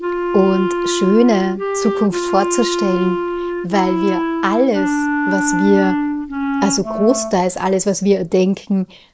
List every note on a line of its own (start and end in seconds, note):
0.00 1.57 F4
1.57 2.09 G4
2.10 3.66 F4
3.69 4.71 E4
4.71 6.27 D4
6.27 6.79 C#4
6.81 7.34 A3